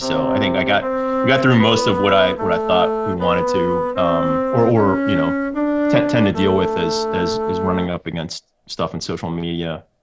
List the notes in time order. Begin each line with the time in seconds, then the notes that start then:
0.00 C3
0.80 C4
1.57 B3
2.37 A3
3.18 B3
3.94 C4
4.74 C#4
5.53 D4
6.34 A3